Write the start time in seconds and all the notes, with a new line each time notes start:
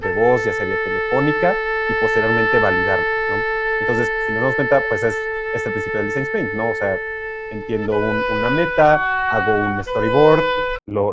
0.01 A4
7.90 B4
8.84 F#4
9.86 B4